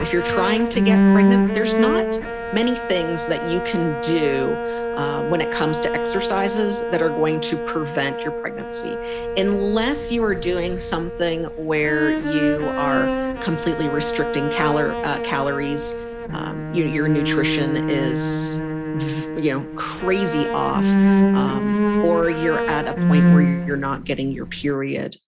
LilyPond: \new Staff \with { instrumentName = "cello" } { \time 4/4 \tempo 4 = 81 ais4 g4 a4 ais4~ | ais1~ | ais1~ | ais1 |
dis'8 d'8 c'4 ais2~ | ais2 dis2~ | dis2. ais4 | g4 gis4 ais4 f4 | }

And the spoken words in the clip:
if you're trying to get pregnant, there's not, many things that you can do uh, when it comes to exercises that are going to prevent your pregnancy. Unless you are doing something where you are completely restricting calor- uh, calories, um, your, your, nutrition is you know crazy off um, or you're at a point where you're not getting your period